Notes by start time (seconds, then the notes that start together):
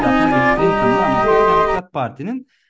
0.00 C4 D#4 D#5 G#5
0.30 F4 D5
0.55 G3 G4 D#5 A#5
1.23 A3 C6
1.67 A#5